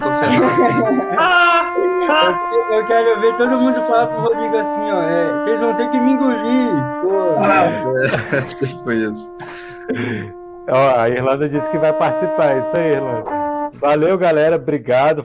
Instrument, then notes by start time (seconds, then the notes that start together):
trombone
0.00 D4
0.41 F4
0.84 G4
1.32 F4
3.44 D#4
4.30 D4
7.09 D#4
7.94 F4
11.53 D#4
13.29 D4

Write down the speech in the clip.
tô ferrado. eu, eu, quero ver todo mundo falar pro Rodrigo assim, ó, é, vocês vão ter que me engolir, pô. Ah, é, foi isso. Ó, a Irlanda disse que vai participar, é isso aí, Irlanda. Valeu, galera, obrigado,